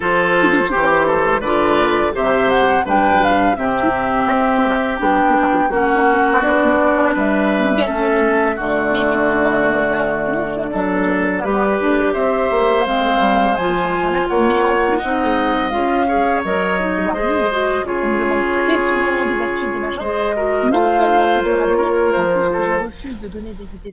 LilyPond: <<
  \new Staff \with { instrumentName = "flute" } { \time 4/4 \tempo 4 = 84 c''2 d''4 e''8 fis''8 | g''8 f''8 e''2 g''4 | fis''4 d''4 e''2 | d''1~ |
d''4 e''4 f''4 gis''4 | fis''2 f''4 dis''4~ | dis''4 cis''2. | dis''4 f''4 cis''4 c''4 | }
  \new Staff \with { instrumentName = "oboe" } { \time 4/4 a'4 g'8 a'8 b'4 c''4 | b'4 g'2. | fis'2 b'4 a'4 | fis'2. a'4 |
b'4 c''2. | cis''4 dis''4. cis''4. | c''4 gis'2. | c''8 ais'8 c''4. ais'4 a'8 | }
  \new Staff \with { instrumentName = "clarinet" } { \time 4/4 f'4 g'4 f'4 g'4 | d'4 c'2 d'4 | cis'4 d'2 cis'4 | a2. d'4 |
g'2 c'4 f'4~ | f'4 dis'4 f'8 gis'8 ais'8 dis'8 | gis'8 fis'8 f'2. | gis'8 fis'8 f'2. | }
  \new Staff \with { instrumentName = "bassoon" } { \time 4/4 f4 e4 d4 c4 | g,4 c4 c'4 b4 | ais4 b4 g4 a4 | d2. fis4 |
g8 d'8 c'8 ais8 gis8 g8 f4 | ais4 c'4 cis'4 fis4 | gis4 cis2. | gis4 a4 ais4 f4 | }
>>